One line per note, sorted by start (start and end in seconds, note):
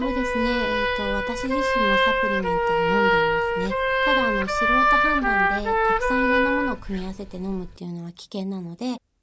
0.00 1.49 B4
1.49 2.42 C5
2.43 3.69 A#4
3.69 4.44 C5
4.47 5.22 D5
5.22 5.59 G4
5.65 6.00 A4
6.00 6.75 B4